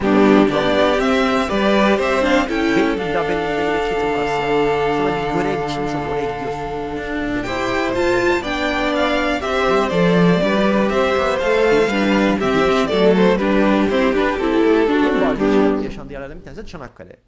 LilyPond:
<<
  \new Staff \with { instrumentName = "violin" } { \time 4/4 \tempo 4 = 121 g'4 d''4 e''4 d''4 | e''8 f''8 g''4 f''2~ | f''1~ | f''2. g''4 |
a''4 g''4 f''4 e''4 | d''2 e''4 f''4~ | f''4 e''4 d''8 c''8 b'4 | c''8 b'8 a'2 g'4 | }
  \new Staff \with { instrumentName = "violin" } { \time 4/4 d'4 g'2 b'4 | c''4 a'2.~ | a'1~ | a'2. c''4~ |
c''4 d''2 c''4~ | c''4 b'4 c''2 | b'4 g'4 a'4 g'4~ | g'2 fis'4 d'4 | }
  \new Staff \with { instrumentName = "viola" } { \time 4/4 b4 d'4 c'4 g'4~ | g'8 d'8 e'4 d'2~ | d'1~ | d'2. g'4 |
f'4 d'2 g'4 | a'4 g'2 a'4 | d'4 c'4 a4 d'4 | c'8 d'8 e'4 d'8 c'8 b4 | }
  \new Staff \with { instrumentName = "cello" } { \time 4/4 g4 b4 c'4 g4 | c'4 cis'4 d'2 | d1~ | d2 d'4 e'4 |
f'4 b2 c'4 | f4 g4 c'8 b8 a4 | g4 c'4 fis4 g4 | e'8 d'8 c'8 a8 d'4 g4 | }
>>